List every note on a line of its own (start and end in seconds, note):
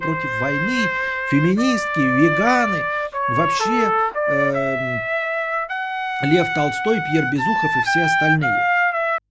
0.00 1.56 C5
1.57 3.12 D5
3.12 3.59 C#5
3.59 4.11 A4
4.14 4.53 D5
4.54 5.68 E5
5.68 7.37 F#5
7.37 7.85 A5
7.85 8.37 G5
8.41 8.92 F5
8.92 9.18 E5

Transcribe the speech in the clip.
против войны, феминистки, веганы, вообще э, Лев Толстой, Пьер Безухов и все остальные.